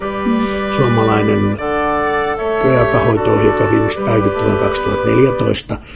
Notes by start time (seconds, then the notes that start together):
0.00 G3 G4 B4 D5
1.57 D3 A4 D5 F#5
2.37 A3 C#5 E5
2.75 G4
3.14 D3 F#4 A4 D5
3.93 G3 G4 B4
4.33 A3
4.75 B3